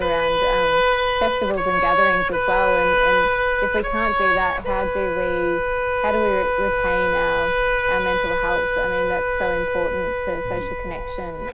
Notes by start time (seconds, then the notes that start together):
0.00 B4
1.56 C#5
2.32 B4
3.82 C#5
4.64 B4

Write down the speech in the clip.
around um, festivals and gatherings as well. And and if we can't do that, how do we how do we re- retain our our mental health? I mean, that's so important for social connection